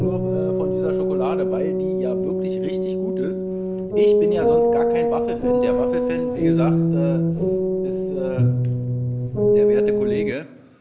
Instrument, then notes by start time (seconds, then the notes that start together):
tuba
0.00 F#3
3.90 G#3
4.40 A#3
5.41 B3
6.37 E3
7.39 F#3
8.37 B2
9.35 G#3